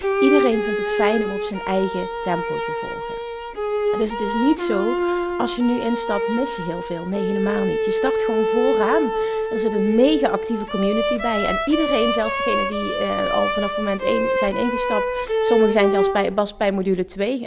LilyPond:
\new Staff \with { instrumentName = "violin" } { \time 4/4 \tempo 4 = 118 g'4 gis'2 ais'4~ | ais'2. gis'4 | ais'4 f'2 ais'4~ | ais'2 a'2~ |
a'1~ | a'4 d''4 e''4 d''4 | cis''4 d''2~ d''8 c''8~ | c''8 b'4. a'4 g'4 | }